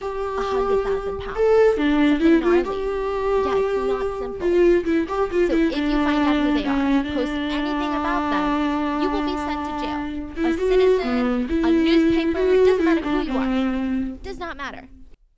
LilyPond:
\new Staff \with { instrumentName = "viola" } { \time 4/4 \tempo 4 = 136 g'2. a'4 | d'4 e'8 f'8 g'2~ | g'2 f'4 e'8 g'8 | f'8 e'8 d'2 cis'4 |
d'1~ | d'2.~ d'8 e'8 | fis'4 b4 e'2 | fis'4 e'8 d'8 c'2 | }